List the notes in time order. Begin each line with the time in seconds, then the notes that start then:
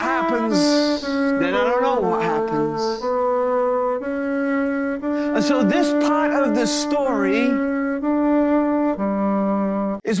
0.00 E4
0.49 D4
1.01 C#4
1.50 B3
2.00 A3
3.00 B3
4.00 C#4
5.00 D4
7.02 C#4
8.01 D4
8.97 G3